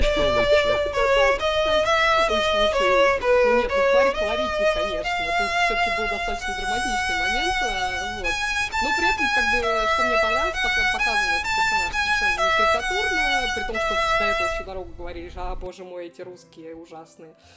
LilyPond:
\new Staff \with { instrumentName = "violin" } { \time 4/4 \tempo 4 = 131 d''2 cis''4 dis''4 | e''4 dis''4 cis''4 b'4 | cis''4 dis''2 f''4~ | f''2 fis''2~ |
fis''2 gis''4 a''4 | gis''4 e''2 fis''4 | gis''4 a''4 gis''4 e''4 | fis''2 e''2 | }